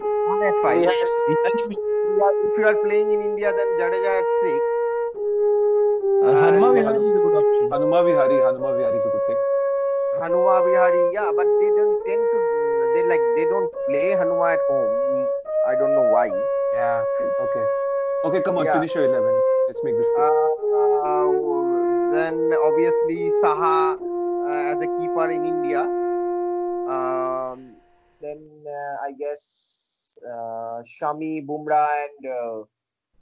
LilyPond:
\new Staff \with { instrumentName = "horn" } { \time 4/4 \tempo 4 = 70 gis'4 ais'4 gis'2 | ais'2 gis'4 g'4 | gis'4 c''4 cis''2 | c''4 gis'4 ais'2 |
cis''2 dis''4 cis''4~ | cis''2 c''4 ais'4 | gis'8 fis'8 f'4 ais'4 gis'8 fis'8 | f'1 | }